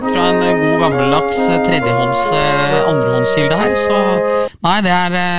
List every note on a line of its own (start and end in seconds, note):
0.00 0.90 C4
0.00 0.90 D#4
0.00 1.79 G#4
0.00 0.91 D#5
0.90 1.35 C#4
0.90 2.70 F5
1.35 1.80 C4
1.35 1.81 D#4
1.79 2.23 A#3
1.79 2.69 F4
1.79 3.58 C#5
2.23 2.67 G#3
2.67 3.57 F#3
2.67 3.58 A#4
2.67 4.48 D#5
3.58 4.48 G#3
3.58 4.48 G#4
3.58 4.48 C5